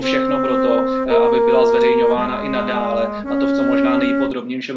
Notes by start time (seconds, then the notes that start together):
0.00 C4
1.09 A#3
2.17 G#3
3.22 C#4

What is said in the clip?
všechno pro to, aby byla zveřejňována i nadále a to v co možná nejprve nejpodrobnějším